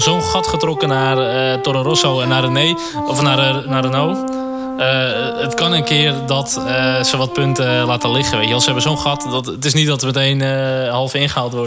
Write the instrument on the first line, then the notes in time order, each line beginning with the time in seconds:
saxophone
0.00 A4
0.72 G4
1.81 F4
2.19 E4
2.91 D4
3.62 C4
5.07 A#3
6.51 C4
7.25 F4
7.63 D#4
7.96 D4